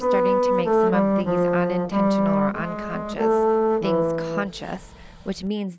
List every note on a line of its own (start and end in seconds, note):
0.00 0.64 B3
0.64 0.91 A3
0.91 1.23 G3
1.24 1.88 F3
1.91 2.52 G3
2.52 3.16 G#3
3.17 3.80 A3
3.80 4.44 E3